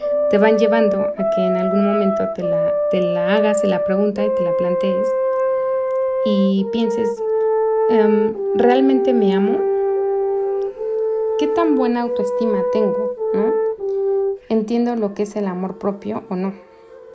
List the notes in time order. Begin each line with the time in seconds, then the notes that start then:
0.00 D5
1.17 E5
2.40 D5
4.16 C5
6.57 A#4
7.16 A4
8.33 G4
10.76 A4
11.97 B4
13.17 A4
13.78 G4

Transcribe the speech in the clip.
te van llevando a que en algún momento te la, te la hagas, la pregunta y te la plantees y pienses, em, ¿realmente me amo? ¿Qué tan buena autoestima tengo? ¿no? ¿Entiendo lo que es el amor propio o no?